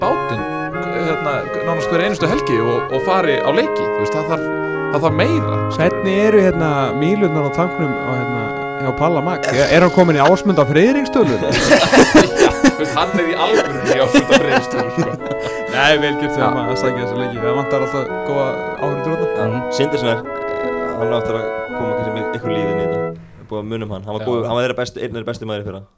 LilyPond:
<<
  \new Staff \with { instrumentName = "trumpet" } { \time 4/4 \tempo 4 = 83 gis''4 f''4 dis''4 cis''4 | dis''4 c''4 ais'4 gis'4 | dis''4 f''2.~ | f''2~ f''8 fis''8 gis''4~ |
gis''4 fis''4 e''4 dis''4~ | dis''4 e''4 fis''4 e''8 fis''16 g''16 | e''4 fis''4 gis''4 fis''4 | e''4 fis''2 e''4 | }
  \new Staff \with { instrumentName = "horn" } { \time 4/4 cis''2 c''4 gis'4 | ais'4 gis'4 g'4 dis'4 | gis'1~ | gis'1 |
cis''2 b'8 ais'8 b'4~ | b'4 a'2 b'4 | a'2 b'4. a'8 | gis'4 cis''4 b'8 a'8 gis'4 | }
  \new Staff \with { instrumentName = "trombone" } { \time 4/4 f'8 fis'8 gis'4. fis'8 f'4 | dis'2~ dis'8 cis'8 c'4~ | c'4 cis'2.~ | cis'2. dis'4 |
e'4 cis'4 fis'2~ | fis'4 e'4 d'2 | cis'4 dis'4 e'4 dis'4 | e'2 dis'4 b4 | }
  \new Staff \with { instrumentName = "tuba" } { \time 4/4 cis8 dis8 f8 fis8 gis4 cis4 | g4 gis4 dis4 gis,4 | gis4 cis2.~ | cis2 cis'4 c'4 |
cis'4 ais4 fis4 b4~ | b4 cis'4 d'4 g4 | a4 fis4 g8 a8 b4 | cis'8 b8 a4 b4 e4 | }
>>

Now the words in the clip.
bátinn hérna, nánast hverja einustu helgi og, og fari á leiki Þú veist, það þarf, það þarf meira skilurðu. Hvernig eru hérna mílurnar á tanknum á, hérna, hjá Palla Mag? Er, hann komin í ásmunda Friðriksstölur? Já, þú veist, hann er í alvörunni á svona reyðstölu sko. Nei, vel gert Já. sem að sækja þessu leiki. Það vantar alltaf góða áhörður Mhm. Sindersen er eh, Hann áttur að koma kannski með eitthvað lífið í þetta Það. Er búið að munum hann. Hann var, góð, hann var þeirra besti, einn er besti maður í fyrra.